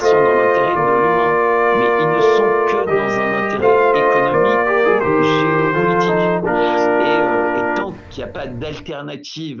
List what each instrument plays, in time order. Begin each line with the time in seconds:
0.00 tuba A3, trombone F4, horn C5, trumpet D#5
0.75 tuba A#3, horn A#4, trumpet D5
2.16 tuba A3
2.86 tuba G3, trombone G4, trumpet D#5
3.58 tuba A3, trombone F4, horn C5, trumpet F5
3.93 trumpet D#5
4.31 tuba A#3, trumpet D5
4.65 trombone G4, horn A#4
4.84 trombone G#4
5.00 tuba D#3, trombone G4, trumpet C5
5.72 tuba F3, trombone F4, horn A4
6.07 trombone D#4
6.45 tuba A#3, trombone D4, horn F4, trumpet A#4